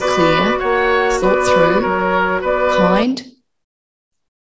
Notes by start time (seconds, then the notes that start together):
0.00 B3 F#4 B4 D5
0.58 A#3 C#5 F#5
1.21 B3 B4 D5
1.80 F#3 A#4 C#5
2.41 B3 B4 D5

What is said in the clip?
clear, thought through, kind,